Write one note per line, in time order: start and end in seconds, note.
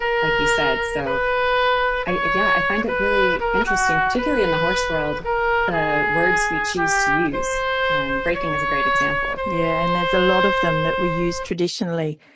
0.00 1.03 A#4
1.05 2.06 B4
2.06 2.84 C#5
2.87 3.39 B4
3.40 3.65 A#4
3.65 4.17 F#4
4.17 5.21 B4
5.24 5.72 A#4
5.72 6.76 G#4
6.76 7.28 G4
7.32 8.34 C5
8.34 9.37 C#5
9.37 11.45 C5